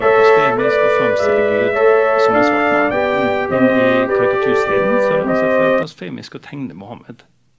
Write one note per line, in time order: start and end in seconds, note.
0.00 1.17 A3
0.00 0.57 A4
0.00 0.57 C#5
0.00 0.56 E5
0.57 1.74 B4
0.57 1.16 D5
0.57 1.72 D5
1.18 1.75 G#3
1.18 2.33 E5
1.72 2.32 A3
1.72 2.91 A4
1.72 2.29 C#5
2.29 2.90 D4
2.29 3.46 D5
2.29 2.90 F5
2.90 3.49 B3
2.90 5.83 G4
2.90 3.48 G5
3.49 4.07 C4
3.49 4.07 C5
3.49 4.08 D#5
4.07 4.65 G4
4.07 4.36 B4
4.07 5.25 D5
4.39 4.68 A4
4.68 5.23 G3
4.68 5.25 B4
5.23 5.81 C4
5.23 5.83 C5
5.23 5.83 D#5